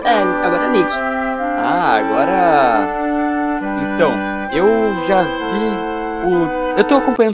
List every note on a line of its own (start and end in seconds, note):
0.00 0.90 B3
0.00 0.91 D4
0.00 1.82 G4
0.00 0.90 D5
0.90 1.36 C4
0.90 1.82 C4
0.90 1.35 E5
1.37 1.81 D4
1.37 1.82 F5
1.81 2.72 C#4
1.81 2.71 E4
1.81 3.61 A4
1.81 2.71 G5
2.71 4.50 D4
2.71 3.60 D4
2.71 3.61 F#5
3.60 4.50 G3
3.60 4.48 B4
3.60 5.38 G5
4.48 4.94 C4
4.48 6.29 E4
4.48 6.27 C5
4.94 5.38 B3
5.38 6.28 A3
5.38 7.16 F#5
6.30 7.16 B3
6.30 7.16 D#4
6.30 6.74 B4
6.74 7.16 A4